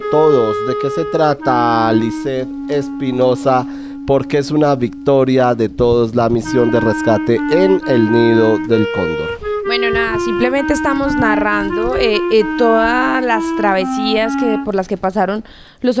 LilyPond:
\new Staff \with { instrumentName = "clarinet" } { \time 4/4 \tempo 4 = 131 gis'2. dis'4~ | dis'4 cis'2.~ | cis'1~ | cis'2 dis'2 |
d'4 dis'2 ais'4~ | ais'8 gis'8 g'4 f'4 dis'4 | d'4 dis'8 f'8 g'8 f'8 dis'4~ | dis'4 e'4 c'4 cis'4 | }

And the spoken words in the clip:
todos. ¿De qué se trata, Lisset Espinosa porque es una victoria de todos la misión de rescate en el nido del cóndor. Bueno, nada, simplemente estamos narrando eh, eh, todas las travesías que, por las que pasaron los